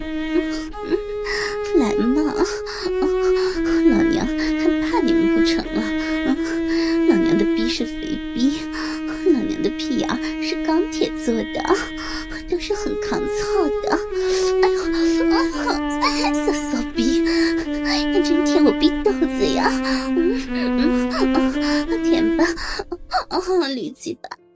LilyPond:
\new Staff \with { instrumentName = "viola" } { \time 4/4 \tempo 4 = 85 dis'4 gis'2. | fis'4 e'4 dis'4 e'4 | dis'4 e'2 dis'4~ | dis'1~ |
dis'2 gis'2 | fis'4 e'4 d'2 | e'4 d'2 c'4~ | c'4 b4 c'8 d'8 e'4 | }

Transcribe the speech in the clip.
嗯，来嘛，老娘还怕你们不成了？嗯，老娘的逼是肥逼，老娘的屁眼是钢铁做的，都是很抗操的。哎呦，哎呦，小骚逼，还真舔我逼豆子呀？嗯嗯，舔吧，驴鸡巴。